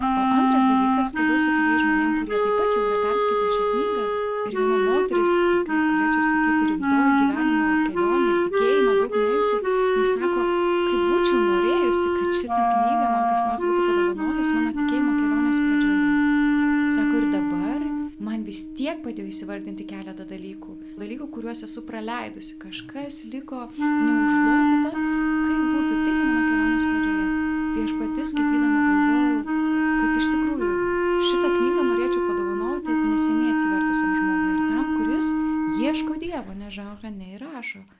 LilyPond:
\new Staff \with { instrumentName = "clarinet" } { \time 4/4 \tempo 4 = 53 c'4 dis'4 gis'2 | fis'8 f'8 dis'4 cis'8 dis'8 f'8 g'8 | gis'8 fis'8 f'2 ais4 | f'8 dis'8 d'2. |
dis'1~ | dis'4 d'4 dis'2~ | dis'4 d'4 dis'4 f'4~ | f'4 dis'2. | }